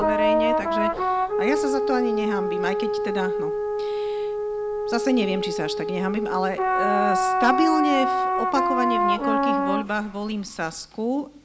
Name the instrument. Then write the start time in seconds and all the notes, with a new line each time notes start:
trombone
0.00 D#4
0.63 E4
0.96 F#4
1.29 G#4
6.57 F#4
8.54 F4
9.19 C#4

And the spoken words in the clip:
verejne, takže a ja sa za to ani nehambím, aj keď teda, no, zase neviem, či sa až tak nehambím, ale e, stabilne v, opakovane v niekoľkých voľbách volím Sasku